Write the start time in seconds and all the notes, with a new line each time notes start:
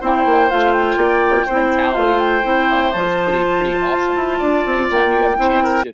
0.00 C4 E4 C5 G5
0.25 A#3
0.49 A3 F4 F5
0.73 G5
0.96 A#3 D5
1.46 C4 E4 C5
1.92 A3 F4 F5
2.18 G5
2.43 C4 E4
2.92 F3 F4 A5
3.91 F4
4.15 E4
4.38 D4 D5
4.65 C4
4.90 A#3 G5
5.36 C4 E4 C5
5.63 A#4